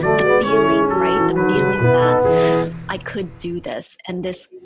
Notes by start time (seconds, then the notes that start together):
0.00 F#3 A3 F#4 D5
0.23 G#3 B3
0.42 C#4 E4 C#5
0.49 A3
0.68 G#3
0.89 F#3 F#4 A4
1.16 E3
1.34 D#3 F#3 B4
1.54 C#3
1.79 B2 B3 E4
1.99 D#4 A4
2.22 E3 E4 G#4